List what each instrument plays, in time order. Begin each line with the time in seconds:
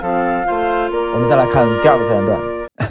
0.00 bassoon F3, clarinet C4, oboe A4, flute F5
0.45 bassoon A3, clarinet F4, oboe C5
0.90 bassoon A#3, oboe A#4, flute D5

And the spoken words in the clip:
我们再来看第二个自然段，